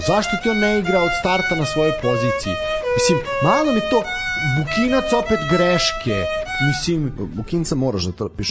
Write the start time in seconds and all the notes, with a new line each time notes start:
0.00 D#5
0.22 F5
0.40 F#5
0.84 F5
1.24 F#5
1.60 D#5
2.02 C#5
2.43 D#5
2.82 B4
3.25 C#5
3.64 D#5
4.04 F#5
4.66 E5
4.87 D#5
5.25 E5
6.06 D#5
6.45 F#5